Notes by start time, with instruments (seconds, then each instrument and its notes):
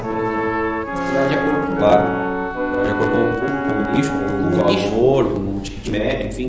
0.00 bassoon A3, clarinet E4, flute C#5
0.06 oboe A4
0.85 bassoon F3, clarinet C#4, oboe G#4
1.68 bassoon F#3, flute A4
1.74 oboe F#4
2.52 bassoon B2, clarinet D4, flute B4
3.37 bassoon C#3, clarinet C#4, flute G#4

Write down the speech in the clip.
por exemplo. Isso vai de acordo com claro. Vai de acordo com o público, com o nicho, com, com o valor, com o ticket médio, enfim.